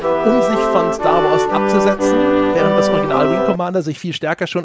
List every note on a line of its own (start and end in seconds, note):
0.00 0.48 E3
0.00 0.52 B3
0.00 0.99 G4
0.00 0.98 E5
0.48 0.97 A3
0.48 0.98 C4
0.98 1.50 D3
0.98 1.96 D4
0.98 1.48 F#4
0.98 1.48 D5
1.48 1.97 G3
1.48 1.98 G4
1.48 1.97 B4
1.97 2.59 G2
1.97 3.07 B3
1.97 2.56 D4
1.97 2.55 G4
2.55 3.09 G3
2.55 3.55 G4
2.55 3.05 D5
3.08 3.56 C3
3.08 3.33 C4
3.08 3.56 E5
3.33 3.56 B3